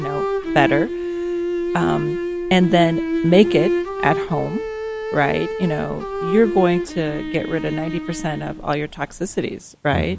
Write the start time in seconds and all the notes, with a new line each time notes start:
0.00 G4
0.44 E4
0.86 F4
2.59 E4
3.42 F4
3.84 G4
4.29 A4
6.00 G4
6.42 F4
6.88 D#4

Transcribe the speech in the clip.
know, better. Um, and then make it at home, right? You know, you're going to get rid of 90% of all your toxicities, right?